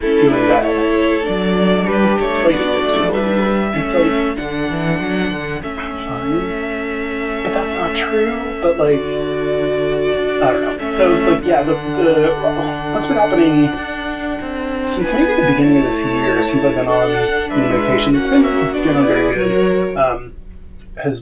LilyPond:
<<
  \new Staff \with { instrumentName = "violin" } { \time 4/4 \tempo 4 = 96 a'8 b'8 cis''4 d''4 b'8 cis''8 | d''4 e''2 fis''4~ | fis''4 e''2.~ | e''2~ e''16 d''4.~ d''16~ |
d''4~ d''16 e''4 fis''4.~ fis''16~ | fis''1 | gis''4 a''2 fis''4 | e''4 fis''8 e''8 d''4 cis''4 | }
  \new Staff \with { instrumentName = "violin" } { \time 4/4 e'4 a'2 g'4 | fis'4 b'4 a'2~ | a'1~ | a'1~ |
a'1~ | a'1 | b'4 cis''2 a'4 | b'4 fis'4. gis'8 ais'4 | }
  \new Staff \with { instrumentName = "viola" } { \time 4/4 cis'8 d'8 e'4 d'2~ | d'2 cis'4 d'4~ | d'4 cis'2.~ | cis'2~ cis'16 fis'4.~ fis'16~ |
fis'4~ fis'16 cis'4 d'4.~ d'16~ | d'1~ | d'4 e'2 d'4~ | d'4 cis'4 d'8 e'8 fis'4 | }
  \new Staff \with { instrumentName = "cello" } { \time 4/4 a2 fis4 g8 a8 | b8 a8 g4 a4 d8 e8 | fis8 d8 a2.~ | a2~ a16 d4.~ d16~ |
d16 d'4 a4 d4.~ d16~ | d2 d'4 c'4 | b4 a2 d'4 | gis4 ais4 b4 fis4 | }
>>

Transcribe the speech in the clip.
feeling bad. You know what I mean? Like I, I do know what you mean. it's like I'm fine, but that's not true. But like, I don't know. So like, yeah, the the what's been happening since maybe the beginning of this year, since I've been on new medication, it's been generally very good. Um, has